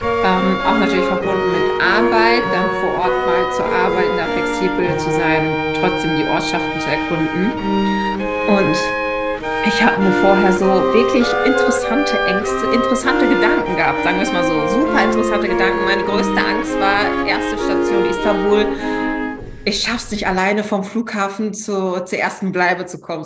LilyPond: <<
  \new Staff \with { instrumentName = "oboe" } { \time 4/4 \tempo 4 = 99 f''2 dis''4 cis''4~ | cis''4 dis''4 f''2 | g''1~ | g''8 ais''4 gis''2 g''8~ |
g''8 f''4 dis''4 f''4 g''8~ | g''8 dis''4 f''4 g''4.~ | g''8 f''8 dis''8 cis''4 dis''8. cis''16 c''8 | cis''8 c''8 ais'2 gis'4 | }
  \new Staff \with { instrumentName = "saxophone" } { \time 4/4 cis''4. c''8 ais'2~ | ais'4 b'2 ais'4~ | ais'1~ | ais'4. c''2 ais'8~ |
ais'4. c''4 d''8 c''8 d''8~ | d''8 c''4 ais'2 c''8~ | c''4. ais'2 gis'8~ | gis'2 g'4 dis'4 | }
  \new Staff \with { instrumentName = "viola" } { \time 4/4 ais'4 gis'4 fis'4 f'4 | fis'2 gis'4 d'4 | dis'1~ | dis'1~ |
dis'8 f'4 g'4 gis'4 g'8~ | g'4. f'4 dis'4.~ | dis'8 f'2 dis'4. | cis'8 dis'8 f'4 dis'8 cis'8 c'4 | }
  \new Staff \with { instrumentName = "double bass" } { \time 4/4 ais8 c'8 cis'4 fis8 gis8 ais4 | fis4 b4 ais8 gis8 ais4 | dis2. dis'4~ | dis'8 g4 gis2 dis'8~ |
dis'8 d'4 c'4 b4.~ | b8 c'4 d'4 dis'8 d'8 c'8 | ais8 a4 ais8 gis8 g8 gis8 c'8 | f'8 dis'8 cis'8 ais8 dis'4 gis4 | }
>>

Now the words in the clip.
Ähm, auch natürlich verbunden mit Arbeit, dann vor Ort mal zu arbeiten, da flexibel zu sein und trotzdem die Ortschaften zu erkunden. Und ich habe mir vorher so wirklich interessante Ängste, interessante Gedanken gehabt, sagen wir es mal so, super interessante Gedanken. Meine größte Angst war erste Station Istanbul. Ich schaffe es nicht alleine vom Flughafen zu, zur ersten Bleibe zu kommen.